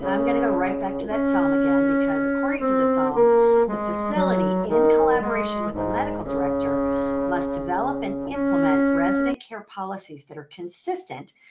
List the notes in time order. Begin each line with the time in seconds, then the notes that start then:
0.00 C#3
1.09 C#4
2.59 C4
3.15 A#3
3.67 G#3
4.14 F#3
4.69 D#3
5.20 G#3
5.74 G#2
6.24 C#3
8.31 C#4